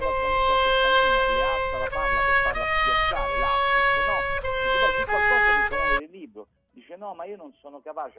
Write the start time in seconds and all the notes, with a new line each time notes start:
0.00 C5
1.91 C#5
2.53 D#5
3.14 C#5
4.43 C5
5.07 G#4
5.71 C#5